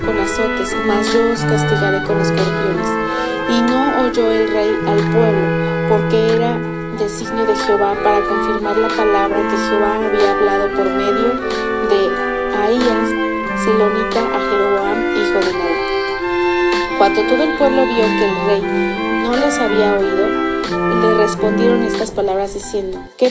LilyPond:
<<
  \new Staff \with { instrumentName = "oboe" } { \time 4/4 \tempo 4 = 87 e''2 fis''4 b'4 | c''2 b'2~ | b'2~ b'8 a'4 d''8~ | d''8 e''8 d''8 c''4 d''4 e''8~ |
e''8 d''2 c''4 d''8~ | d''8 e''4 f''4 g''4 a''8~ | a''8 g''4 a''4. g''4 | f''4 e''4 d''4 c''4 | }
  \new Staff \with { instrumentName = "trumpet" } { \time 4/4 b'4 a'2 gis'4 | a'8. gis'16 a'4 gis'2~ | gis'2~ gis'8 a'4 gis'8 | a'8 b'4 a'4 g'4.~ |
g'8 fis'4 g'4 a'8 c''4 | b'8 c''4 b'4 c''4.~ | c''2. b'8 c''8 | d''8 b'8 g'4 a'4 g'4 | }
  \new Staff \with { instrumentName = "viola" } { \time 4/4 e'8 b8 cis'4 d'4 e'4~ | e'1~ | e'2.~ e'8 f'8~ | f'8 e'2 d'4 c'8 |
b8 a4 b4 e'4 g'8~ | g'4. f'4 g'4 f'8~ | f'8 e'4 f'8 e'8 g'8 f'8 e'8 | d'4 e'4 f'4 e'4 | }
  \new Staff \with { instrumentName = "double bass" } { \time 4/4 gis4 a4 d4 e4 | a8 b8 c'8 d'8 e'4 e4~ | e2~ e8 c'4 b8 | a8 gis4 a4 b4 c'8~ |
c'4. b4 a4 g8~ | g8 c'4 d'4 e'4 f'8~ | f'8 c'8 ais8 a8 g8 f8 g8 a8 | b8 g8 c'4 f4 g4 | }
>>